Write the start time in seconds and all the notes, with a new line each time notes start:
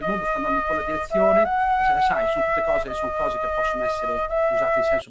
0.00 D#5
1.10 E5
1.44 F#5
2.13 E5
2.86 D#5
4.29 E5